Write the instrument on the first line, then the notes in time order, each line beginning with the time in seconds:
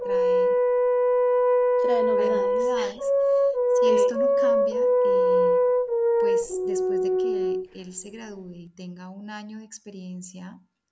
horn
0.00 B4
2.97 C#5
3.53 B4
4.12 C#5
4.70 B4
5.88 A#4
6.49 F#4